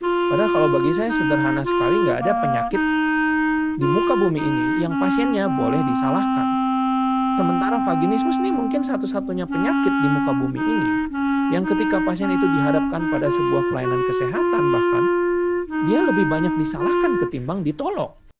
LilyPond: \new Staff \with { instrumentName = "clarinet" } { \time 4/4 \tempo 4 = 111 f'2 dis'4 f'4 | ais4 dis'2 f'4 | dis'4 cis'4 c'2~ | c'1~ |
c'4. cis'2 dis'8~ | dis'8 cis'4 dis'4 cis'4. | dis'8 f'4 fis'4 f'4.~ | f'4 dis'2 f'4 | }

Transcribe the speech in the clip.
Padahal kalau bagi saya sederhana sekali, nggak ada penyakit di muka bumi ini yang pasiennya boleh disalahkan. Sementara vaginismus ini mungkin satu-satunya penyakit di muka bumi ini yang ketika pasien itu dihadapkan pada sebuah pelayanan kesehatan bahkan dia lebih banyak disalahkan ketimbang ditolong.